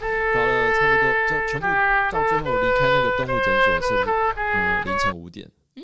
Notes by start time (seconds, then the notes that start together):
0.00 A4
1.61 G4
2.13 A4
2.45 B4
3.27 C5
3.80 B4
4.05 A4
4.36 G#4
4.86 C#5